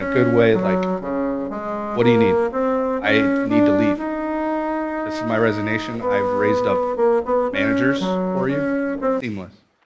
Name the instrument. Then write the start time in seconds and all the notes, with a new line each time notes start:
bassoon
0.00 C#4
0.53 F#3
1.00 C#3
1.50 G#3
2.00 A#3
2.51 C4
3.02 C#4
3.49 D4
3.97 D#4
6.00 B3
6.96 A#3
7.25 B3
7.52 C#4
8.00 F#3
8.47 C#4
9.01 C4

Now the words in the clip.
a good way. Like, what do you need? I need to leave. This is my resignation. I've raised up managers for you. Seamless.